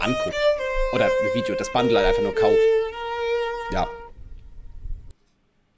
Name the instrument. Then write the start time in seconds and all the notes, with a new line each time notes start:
violin
0.00 D#5
0.32 D5
0.58 C5
1.75 A#4
2.33 A4
2.91 A#4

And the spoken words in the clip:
anguckt. Oder Video, das Bundle halt einfach nur kauft. Ja.